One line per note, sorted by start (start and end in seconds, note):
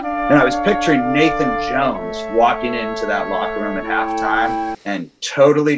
0.00 0.95 D4
0.00 3.81 A4
0.00 0.51 D5
0.00 1.92 F5
0.51 0.95 C#5
0.95 1.94 D3
0.95 1.91 D5
1.92 4.75 A3
1.92 4.75 C#5
1.92 3.83 E5
3.81 4.75 E4
3.81 4.75 G5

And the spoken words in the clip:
And I was picturing Nathan Jones walking into that locker room at halftime and totally